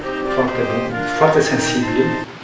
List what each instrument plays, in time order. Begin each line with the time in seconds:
0.00 double bass C4, cello D#4, viola G4, clarinet C5
0.24 cello F4, clarinet D5
0.47 cello G4, viola C5, clarinet D#5
0.89 double bass D4, cello F4, viola A#4, clarinet F5
1.36 cello D#4, double bass D#4, clarinet G5
1.80 double bass C4, viola C5, clarinet A5